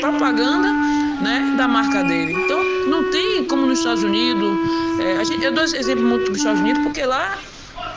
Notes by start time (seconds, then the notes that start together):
0.00 D4
1.13 C#4
2.31 F#4
3.45 E4
5.80 F#4
6.35 D4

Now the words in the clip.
propaganda né, da marca dele. Então, não tem como nos Estados Unidos. É, gente, eu dou esse exemplo muito dos Estados Unidos, porque lá